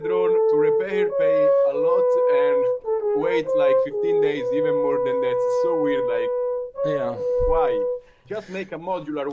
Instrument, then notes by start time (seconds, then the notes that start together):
horn
0.00 A4
0.87 G#4
1.08 C#5
1.72 B4
2.84 A4
3.00 G#4
3.21 A#4
3.45 C5
3.90 G#4
4.35 B4
6.74 C#5
7.15 B4